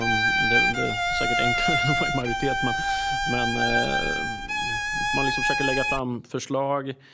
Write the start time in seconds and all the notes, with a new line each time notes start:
0.00 G5
0.74 F5
2.24 G5
4.48 G#5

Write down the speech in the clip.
Um, det, det är säkert enklare än att vara i majoritet. Men, men uh, man liksom försöker lägga fram förslag,